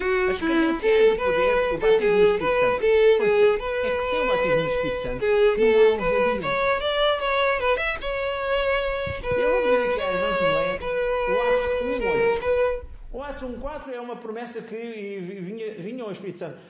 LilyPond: \new Staff \with { instrumentName = "violin" } { \time 4/4 \tempo 4 = 150 fis'4 e'4 a'4 b'4~ | b'8 a'8 gis'4 b'4 a'4 | gis'4 b'2.~ | b'4 gis'4 a'4 b'4 |
cis''4 d''4 cis''4 b'8 e''8 | cis''2. b'4~ | b'4 cis''2 b'4~ | b'2 ais'4 b'4 | }